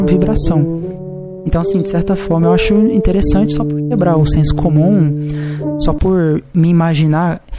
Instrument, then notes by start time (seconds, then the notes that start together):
tuba
0.00 D3
0.43 E3
0.81 F#3
1.60 G3
2.41 A3
3.19 D3
5.61 D4